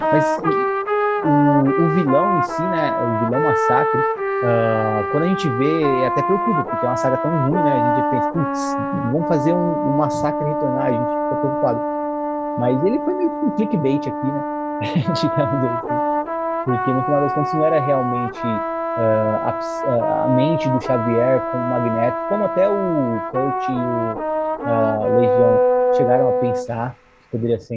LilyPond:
\new Staff \with { instrumentName = "trombone" } { \time 4/4 \tempo 4 = 72 dis'8 g'8 gis'8 d'8 g'8 f'8 e'4 | a'4 g'2 f'4 | e'4 d'4 cis'4 d'4~ | d'1~ |
d'2 e'4 d'8 e'8 | fis'2 e'2 | dis'4 e'2. | fis'8 e'8 dis'8 cis'8 b2 | }